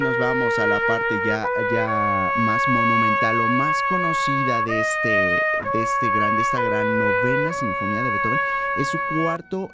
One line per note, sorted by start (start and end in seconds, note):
0.00 1.40 A#4
1.43 1.87 B4
1.87 4.67 C#5
4.67 5.61 D#5
5.64 6.56 C#5
6.56 7.49 B4
7.49 9.36 C#5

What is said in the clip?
nos vamos a la parte ya, ya más monumental o más conocida de este, de este gran, de esta gran novena sinfonía de Beethoven, es su cuarto